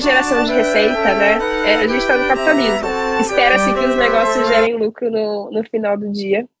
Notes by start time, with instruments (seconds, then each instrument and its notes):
0.00 cello D4, trombone F#4, flute D5, violin A5
0.46 trombone B4, flute E5, violin G5
0.94 cello C#4, trombone A4
1.39 cello D#4, flute B4, violin F#5
1.87 cello E4, trombone G4, violin G5
2.12 cello D4
2.34 cello C4, flute E5, violin A#5
2.57 cello B3
2.81 cello C4, trombone F#4, flute A4, violin A5
3.27 cello B3, trombone G4, flute D5, violin G5
3.52 cello G3
3.74 cello C4, flute C5, violin E5
3.99 cello B3
4.22 cello A3, trombone A4
4.45 violin F5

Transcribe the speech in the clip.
geração de receita, né? É, a gente está no capitalismo. Espera-se que os negócios gerem lucro no, no final do dia.